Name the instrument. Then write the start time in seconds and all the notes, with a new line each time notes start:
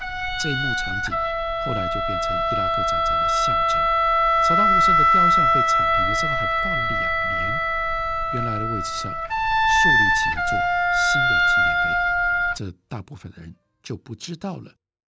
oboe
0.00 F#5
1.10 E5
9.29 A5
10.36 F5